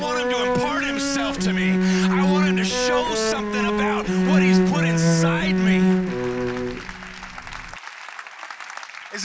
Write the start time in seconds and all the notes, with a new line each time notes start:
0.00 B3
0.67 C#4
1.37 F#3
2.69 B3
3.08 A3
3.36 G#3
4.06 F#3
4.72 E3
5.41 F#3
6.07 B2